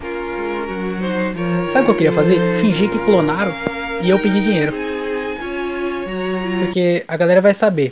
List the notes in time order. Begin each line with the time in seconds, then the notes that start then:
0.00 A#3 C#4 F4 A#4
0.36 G#3
0.66 F#3 F#4
1.00 D#4 C5
1.34 F3 F4 A#4 C#5
1.65 D#3
2.02 F3 A4 C5
2.37 D#4
2.69 A#2 C#4 F4 A#4
3.35 A#3 A#4 F5
4.02 D#4 G5
4.68 C4 G#4
4.74 G#5
5.40 C#4 F4 C#5
6.05 F#3 F#4 A#5
6.43 F4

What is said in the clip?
Sabe o que eu queria fazer? Fingir que clonaram e eu pedi dinheiro. Porque a galera vai saber.